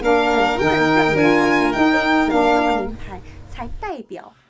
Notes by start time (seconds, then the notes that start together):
0.00 A#3 D4 A#4 F5
0.58 D#3 D#4 G5
1.15 D4 F4 G#5
1.72 D#4 G5
2.29 A#3 D4 F5